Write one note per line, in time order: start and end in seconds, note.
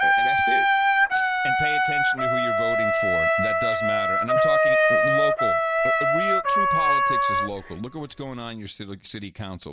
0.00 1.07 G5
1.09 2.16 F#5
2.18 4.28 E5
4.28 5.35 D#5
5.38 6.44 E5
6.44 7.51 C#5